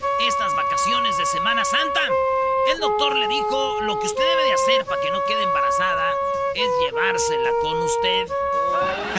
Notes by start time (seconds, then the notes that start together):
0.00 C#5
2.07 C5
2.77 G#4
4.14 C5
4.84 C#5
6.55 B4
6.91 A#4
8.27 C#5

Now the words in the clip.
estas vacaciones de Semana Santa. El doctor le dijo, lo que usted debe de hacer para que no quede embarazada es llevársela con usted.